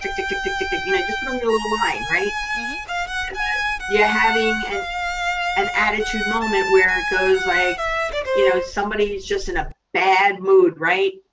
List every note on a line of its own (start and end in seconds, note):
0.00 1.48 G5
1.48 1.94 A#5
1.94 2.85 G#5
2.88 3.07 F5
3.07 3.30 F#5
3.34 3.79 G#5
3.79 4.70 F#5
4.70 5.96 F5
5.99 6.40 F#5
6.40 6.86 A5
6.88 7.33 G#5
7.33 7.77 F#5
7.77 8.11 E5
8.12 8.24 D5
8.25 8.70 C5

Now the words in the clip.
Tick tick tick tick tick tick. You know, just put on your little line, right? Mm-hmm. Uh, you're having an an attitude moment where it goes like, you know, somebody's just in a bad mood, right?